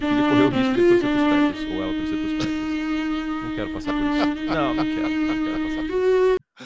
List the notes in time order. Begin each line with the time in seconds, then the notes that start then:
0.01 D4
0.51 C4
0.75 F4
1.01 D4
1.53 D#4
3.84 D4
4.35 D#4
5.89 F#4